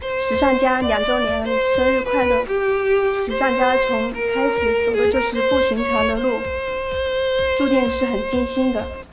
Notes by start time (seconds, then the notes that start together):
0.01 C5
0.81 D5
1.45 C5
2.04 B4
2.47 G4
3.29 C5
4.14 A#4
4.94 G#4
5.11 A#4
5.34 C5
5.76 C#5
6.15 C5